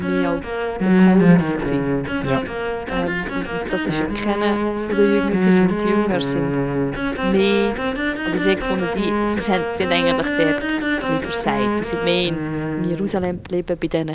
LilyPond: \new Staff \with { instrumentName = "cello" } { \time 4/4 \tempo 4 = 147 cis'4 ais4 fis4 f8 dis8 | cis4 cis'8 c'8 ais4 c'8 f'8 | cis'8 ais8 dis'8 dis8 gis2 | cis'4 fis4 gis4 cis4~ |
cis4 cis'8 c'8 ais4 c'8 d'8 | dis'8 d'8 c'8 ais8 gis4 ais4 | c'4 d'4 dis'8 d'8 c'8 ais8 | gis4 ais4 dis2 | }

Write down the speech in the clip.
mehr auch der Paulus gewesen. Ja. Ähm, das ist ja keiner von den Jüngern gewesen, sondern die Jünger sind mehr, oder sie haben gefunden, die, sie sind, sind eigentlich dort ein bisschen versagt. Die sind mehr in, in Jerusalem geblieben, bei diesen